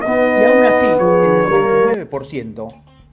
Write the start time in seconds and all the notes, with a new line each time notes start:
0.00 B3 D#4 D#5
0.07 B3
0.98 F3 G#4 C#5
1.46 G3 A#3 A#4